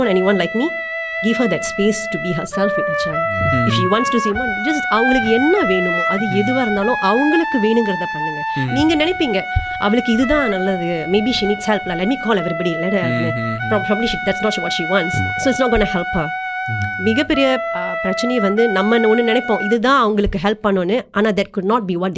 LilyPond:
\new Staff \with { instrumentName = "trumpet" } { \time 4/4 \tempo 4 = 97 e''1 | d''4 e''4 cis''4 fis''4 | g''8 fis''8 e''4 fis''4 gis''4 | a''2 fis''2~ |
fis''8 e''8 fis''2. | e''2 fis''2~ | fis''1 | e''2 fis''2 | }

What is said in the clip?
want anyone like give her that space to be herself in a child if you wants to see more just அவங்களுக்கு என்ன வேணுமோ அது hmm. எதுவாக இருந்தாலும் அவங்களுக்கு வேணுங்கிறத பண்ணுங்க. Hmm. நீங்கள் நினைப்பீங்க அவளுக்கு இதுதான் நல்லது maybe she needs help let me call everybody let probably she that's not what she wants so it's not gonna help her மிகப்பெரிய பிரச்சனையை வந்து நம்ம ஒன்று நினைப்போம் இதுதான் அவங்களுக்கு ஹெல்ப் பண்ணோன்னு ஆனால் that could not be what